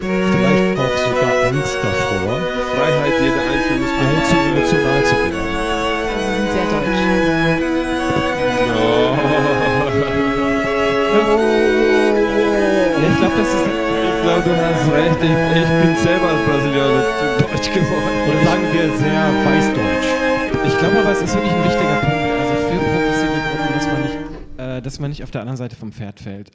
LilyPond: <<
  \new Staff \with { instrumentName = "violin" } { \time 4/4 \tempo 4 = 79 cis''4 dis''8 e''8 fis''4 dis''4 | gis''4 a''4 gis''4 fis''4~ | fis''4 gis''4 fis''2 | gis''4 e''2 fis''4 |
gis''2 fis''2 | gis''2 fis''4 gis''4~ | gis''4 g''4 gis''4 g''4 | f''2 g''2 | }
  \new Staff \with { instrumentName = "violin" } { \time 4/4 ais'4 b'4 cis''4 b'4~ | b'4 cis''4 gis'4 cis''4 | b'2~ b'8 cis''8 b'8 a'8 | gis'2 cis''4 b'4~ |
b'4 cis''2 b'4~ | b'4 cis''2 c''4~ | c''4 ais'4 c''4 g'4 | c''4 ais'2. | }
  \new Staff \with { instrumentName = "viola" } { \time 4/4 fis'1 | e'1 | dis'4 e'2 dis'4~ | dis'4 cis'4 gis'4 fis'4 |
e'2. dis'4 | e'2 a'4 dis'4~ | dis'1~ | dis'4 d'4 dis'4 d'4 | }
  \new Staff \with { instrumentName = "cello" } { \time 4/4 fis4 b4 ais4 b4 | e'8 dis'8 cis'4 b4 a4~ | a8 gis8 fis8 e8 b2 | c'4 cis'2 dis'4 |
e'8 dis'8 cis'8 b8 a4 b4 | e4 a2 gis4~ | gis4 g4 c'4 ais4 | gis4 ais4 dis2 | }
>>